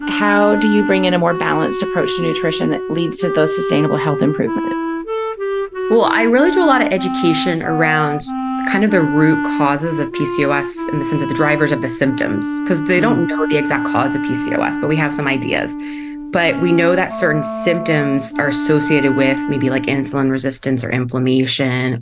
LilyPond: \new Staff \with { instrumentName = "clarinet" } { \time 4/4 \tempo 4 = 95 d'2 fis'2~ | fis'4 g'2 e'4 | a'8 g'8 fis'8 e'8 d'4 c'4 | b4 c'4 d'4. e'8 |
f'4 e'2 d'4~ | d'1~ | d'2 cis'4 a4~ | a4 d'2. | }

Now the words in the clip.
How do you bring in a more balanced approach to nutrition that leads to those sustainable health improvements? Well, I really do a lot of education around kind of the root causes of PCOS in the sense of the drivers of the symptoms, because they don't mm. know the exact cause of PCOS, but we have some ideas. But we know that certain symptoms are associated with maybe like insulin resistance or inflammation